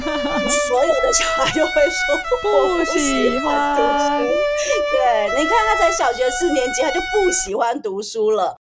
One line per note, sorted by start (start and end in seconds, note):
0.01 0.76 D5
0.76 1.50 E5
1.50 2.24 F#5
2.24 3.74 E5
3.77 5.26 D5
5.26 5.98 E5
5.98 7.48 F#5